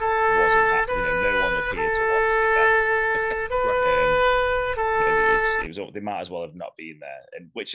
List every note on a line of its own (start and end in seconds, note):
0.00 0.87 A4
0.87 1.74 B4
1.75 3.49 A4
3.50 4.76 B4
4.76 5.63 A4